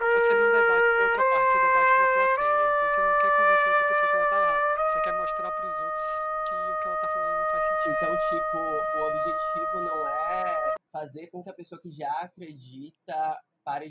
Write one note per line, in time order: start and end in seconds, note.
0.00 1.17 A#4
1.17 2.36 C5
2.36 4.76 D5
4.77 10.77 D#5